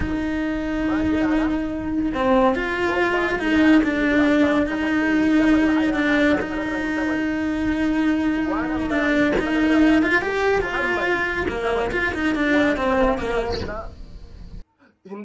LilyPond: \new Staff \with { instrumentName = "cello" } { \time 4/4 \tempo 4 = 141 dis'1~ | dis'4 c'4 f'2 | dis'4 d'2 dis'4~ | dis'2 d'4 dis'4~ |
dis'1~ | dis'4 d'4 dis'4. f'8 | g'4 f'2 ais4 | f'8 dis'8 d'4 c'4 ais4 | }